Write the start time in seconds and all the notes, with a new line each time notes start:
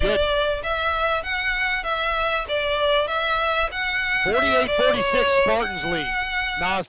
0.00 D5
0.63 E5
1.23 F#5
1.83 E5
2.48 D5
3.07 E5
3.71 F#5
4.33 E5
4.67 D5
4.94 C#5
5.59 F#5